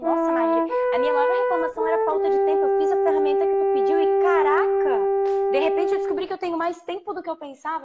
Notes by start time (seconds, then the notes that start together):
0.02 E4
0.68 B4
1.76 A4
2.10 G4